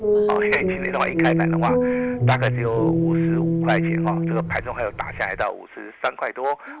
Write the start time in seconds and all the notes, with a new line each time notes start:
0.00 G#3
0.60 F#3
1.13 E3
1.66 B3
2.19 B2
2.77 E3